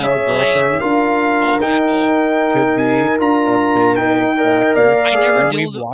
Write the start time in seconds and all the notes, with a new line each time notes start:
0.00 C#4 G#4 C#5 E5
0.79 D4 F4 A#4 F5
1.61 D#4 G5
2.77 G#5
3.19 D4 F4 A#5
3.95 D#4 G5
4.36 A#4 D#5
4.75 A#3 D5 F5
5.14 G#4